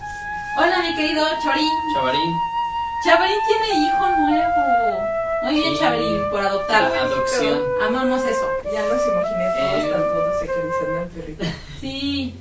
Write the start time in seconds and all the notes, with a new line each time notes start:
0.00 G#5
1.18 A#5
3.03 A5
3.69 G5
4.30 F5
4.91 E5
5.54 D5
6.78 C5
7.35 B4
8.00 C5
8.64 D5
9.23 E5
9.83 D5
10.47 C5